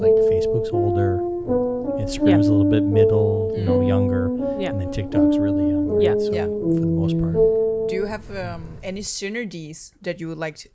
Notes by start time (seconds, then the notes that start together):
0.00 A3
0.72 F4
1.47 B3
1.84 C#4
2.19 D4
2.91 A3
3.66 B3
4.38 C#4
5.13 D4
5.88 G#3
6.62 E3
7.33 A3